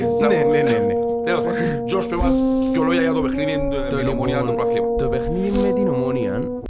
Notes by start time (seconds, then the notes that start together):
0.00 A#3
2.22 C4
3.32 C#4
4.45 A#3
5.52 B3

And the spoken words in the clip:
και σαν- Ναι, ναι, ναι, ναι. Τέλος πάντων. Τζορς, πες μας δυο λόγια για το παιχνίδι ε, με την ομόνια λοιπόν, του προαθλήμα. Το παιχνίδι με την ομόνια